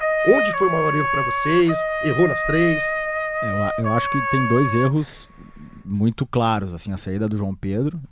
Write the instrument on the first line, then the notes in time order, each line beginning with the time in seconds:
trumpet
0.00 D#5
0.53 C#5
1.67 D#5
3.83 C#5